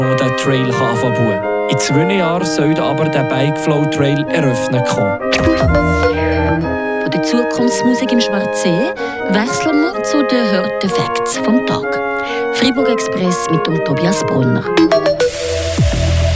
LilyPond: <<
  \new Staff \with { instrumentName = "trumpet" } { \time 4/4 \tempo 4 = 127 dis''4. d''8 dis''4 f''4~ | f''4 g''2.~ | g''4 gis''4 g''8 f''8 dis''4 | f''4 g''4 gis''4 g''8 gis''8 |
ais''4 gis''2 fis''4 | f''4 dis''2 cis''4 | dis''4 f''4 fis''4 f''8 dis''8 | cis''4 dis''8 cis''8 c''8 ais'8 c''8 cis''8 | }
  \new Staff \with { instrumentName = "horn" } { \time 4/4 c''4 ais'2 c''4 | ais'1~ | ais'4 c''4 d''4 c''4 | ais'2 gis'4 ais'4~ |
ais'4 c''2 ais'4 | gis'8 ais'8 c''2 ais'4 | gis'2 ais'4 c''4 | ais'2. gis'4 | }
  \new Staff \with { instrumentName = "trombone" } { \time 4/4 g'4. f'8 dis'2 | d'4 dis'2.~ | dis'2 d'4 g'4 | f'4 dis'8 d'8 dis'2~ |
dis'2. cis'8 dis'8 | f'8 g'8 gis'2 f'4 | dis'4 cis'2 c'4 | f'4 dis'2 gis'8 g'8 | }
  \new Staff \with { instrumentName = "tuba" } { \time 4/4 c'4 g2 gis4 | ais4 dis2. | dis'4 c'4 b4 c'4 | d'4 dis'4 c'4 dis'4 |
g4 gis2 ais8 c'8 | cis'4 gis2 ais4 | c'4 cis'4 ais4 a4 | ais8 gis8 g8 dis8 gis8 g8 f8 dis8 | }
>>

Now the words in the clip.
man den Trail anfangen kann. In zwei Jahren soll aber der Bikeflow Trail eröffnet kommen. Von der Zukunftsmusik im Schwarzsee wechseln wir zu den Hörten Facts vom Tag. Fribourg Express mit dem Tobias Brunner.